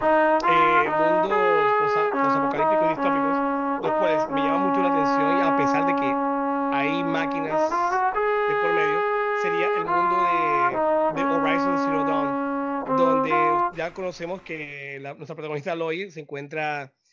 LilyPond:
\new Staff \with { instrumentName = "trombone" } { \time 4/4 \tempo 4 = 140 dis'4 f'4 dis'4 gis'4~ | gis'4 cis'4 dis'4 cis'4~ | cis'4 dis'4 cis'2~ | cis'1~ |
cis'4. dis'8 f'8 fis'8 gis'4~ | gis'2. f'4~ | f'4 dis'4 cis'2~ | cis'2 c'4 f'4 | }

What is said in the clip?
eh, mundos posapocalípticos y distópicos, los cuales me llaman mucho la atención y a pesar de que hay máquinas de por medio, sería el mundo de, de Horizon Zero Dawn, donde ya conocemos que nuestra protagonista Aloy se encuentra